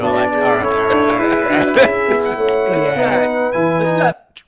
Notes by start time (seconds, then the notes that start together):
0.00 B3 D4 F#4 D5
0.32 G#4
0.59 C#4 E4 A4 C#5
0.91 D4
1.18 E4 G#4 B4
1.47 D4 F#4
1.76 C#4 G#4 E5
2.07 B3
2.25 F#5
2.36 A3 C#5
2.94 B3 D#4 B4
3.52 E3 E4 G#5
3.83 D#4